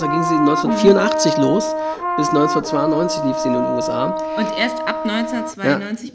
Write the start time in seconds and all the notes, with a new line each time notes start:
0.00 F4
0.67 D#4
1.98 F4
2.64 D#4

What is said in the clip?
Da ging sie 1984 mhm. los bis 1992 lief sie in den USA. Und erst ab 1992 ja.